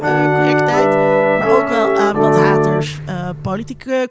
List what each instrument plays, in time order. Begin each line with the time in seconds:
0.00 tuba D3, trombone D4, horn F#4, trumpet F#5
0.71 tuba G3, horn B4, trumpet E5
1.43 tuba A3, trombone C#4, horn A4
1.82 horn G4
2.13 tuba D3, trombone A3, horn F#4, trumpet D5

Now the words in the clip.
eh, correctheid. Maar ook wel aan wat haters eh, politieke